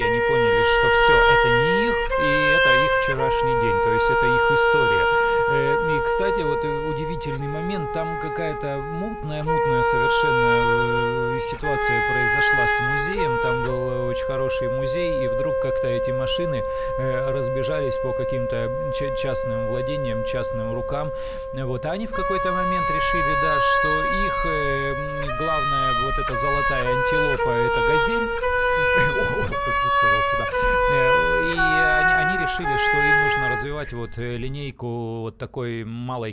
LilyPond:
\new Staff \with { instrumentName = "oboe" } { \time 4/4 \tempo 4 = 57 ais'2 c''4 ais'4~ | ais'2. gis'4~ | gis'4 ais'2 gis'4~ | gis'8 ais'8 c''2.~ |
c''1~ | c''4 cis''2. | dis''4 cis''8 b'8 ais'4 b'4 | cis''4 b'4 fis'4 gis'4 | }